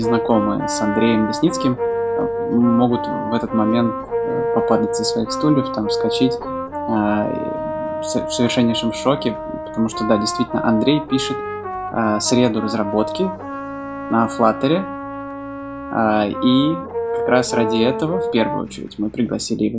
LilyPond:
\new Staff \with { instrumentName = "trombone" } { \time 4/4 \tempo 4 = 103 ais8 c'8 d'4. c'8 ais4~ | ais8 c'8 d'4 c'4 ais4~ | ais4 c'4 ais4 c'8 d'8 | dis'1~ |
dis'4 f'4 dis'4 gis'4 | fis'8 f'8 dis'8 cis'8 dis'4 cis'4~ | cis'1 | c'4 ais4 a4 ais8 d'8 | }